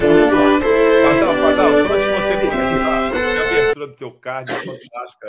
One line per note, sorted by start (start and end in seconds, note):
0.00 0.61 D4
0.00 0.62 D4
0.00 0.29 F4
0.00 0.31 A4
0.29 0.60 G4
0.29 0.60 B4
0.60 1.23 A3
0.60 1.26 E4
0.60 1.23 A4
0.60 1.22 C5
1.23 1.85 B3
1.23 1.86 D4
1.23 1.56 G4
1.23 2.50 D5
1.56 1.88 A4
1.86 2.50 G3
1.86 3.11 G4
1.86 2.51 B4
2.50 3.12 C4
2.50 3.73 C5
2.50 3.12 E5
3.12 3.43 B3
3.12 3.73 A4
3.12 3.73 F#5
3.43 3.73 A3